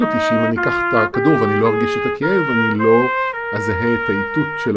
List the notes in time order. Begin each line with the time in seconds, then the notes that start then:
0.00 D#4
0.56 F4
1.13 G4
1.63 G#4
2.21 A#4
2.79 C5
3.33 A#4